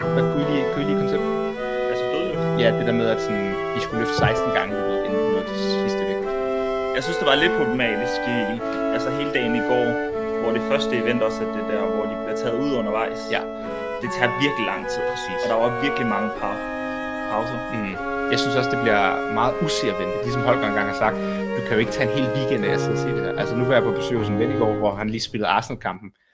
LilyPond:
<<
  \new Staff \with { instrumentName = "clarinet" } { \time 4/4 \tempo 4 = 77 e''2 dis''4 e''4~ | e''4 fis''8 e''8 d''2 | e''4 fis''4 g''4 e''4 | fis''4 e''2.~ |
e''2 a''4 gis''4 | fis''4 gis''2 f''4~ | f''4 dis''4 f''4 dis''8 cis''8 | c''4 ais'2 gis'4 | }
  \new Staff \with { instrumentName = "viola" } { \time 4/4 g'8 a'8 b'2.~ | b'8 cis''8 d''4 g'8 a'8 b'4 | c''2 b'4 a'4~ | a'1~ |
a'4. b'8 cis''4 b'4 | cis''4 dis''2 cis''4~ | cis''4 c''4 cis''4 ais'4 | gis'2 g'4 dis'4 | }
  \new Staff \with { instrumentName = "horn" } { \time 4/4 b4 g'4 fis'4 g'4~ | g'4 a'4 d'4 g'4~ | g'4 a'4 d'4 e'4 | d'4 cis'2.~ |
cis'2 fis'2~ | fis'4 dis'2 gis'4~ | gis'2. ais'4 | dis'4 f'4 dis'8 cis'8 c'4 | }
  \new Staff \with { instrumentName = "double bass" } { \time 4/4 e8 fis8 g8 a8 b4 e4 | e'4 d'8 c'8 b8 a8 g4 | c'4 b8 a8 b4 cis'4 | d'4 a2.~ |
a4. gis8 fis4 b4 | ais4 c'2 cis'4~ | cis'4 gis4 cis'4 g4 | gis4 cis4 dis4 gis,4 | }
>>